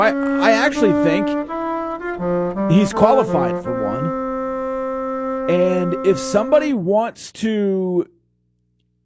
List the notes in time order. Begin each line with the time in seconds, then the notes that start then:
0.00 C#4
0.73 D4
1.48 E4
1.99 F4
2.18 F3
2.54 G3
2.91 A3
3.25 F3
3.63 C4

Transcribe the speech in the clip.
I, I actually think he's qualified for one. And if somebody wants to